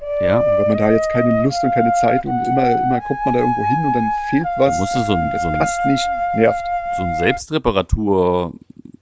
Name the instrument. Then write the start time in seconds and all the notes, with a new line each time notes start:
flute
0.00 D5
0.73 D#5
1.48 F5
2.24 F#5
2.97 G#5
4.43 F5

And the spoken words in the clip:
Ja, Und wenn man da jetzt keine Lust und keine Zeit und immer, immer kommt man da irgendwo hin und dann fehlt was musst du so ein- und das so ein- passt nicht, nervt. so ein Selbstreparatur,